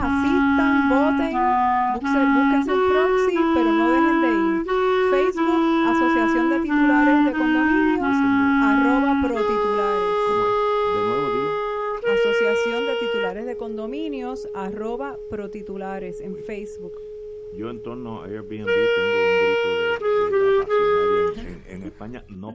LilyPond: \new Staff \with { instrumentName = "clarinet" } { \time 4/4 \tempo 4 = 90 cis'2 b4 cis'4 | fis'4 e'2 fis'4 | e'2 d'4 dis'4 | cis'2 gis'2~ |
gis'2 ais'2 | gis'1~ | gis'1 | ais'2 gis'8 g'8 gis'4 | }